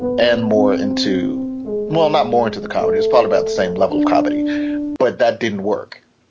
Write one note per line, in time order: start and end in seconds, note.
0.00 0.55 B3
0.55 1.65 C4
1.65 2.76 G#3
2.79 3.89 A3
3.89 4.96 D4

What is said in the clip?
and more into well, not more into the comedy. It's probably about the same level of comedy, but that didn't work.